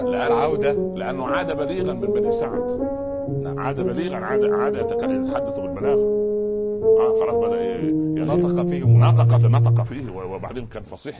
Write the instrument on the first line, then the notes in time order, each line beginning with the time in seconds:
tuba
0.00 B3
0.25 A#3
0.50 G#3
0.74 F#3
1.26 C#4
1.78 F#3
2.00 G#3
2.24 A#3
2.52 B3
2.78 C#4
3.26 C#3
3.77 F#3
4.28 G#3
4.79 A#3
5.03 C4
5.27 C#4
5.80 G#3
6.82 A3
7.30 A#3
7.78 D#3
8.31 F3
8.83 A#2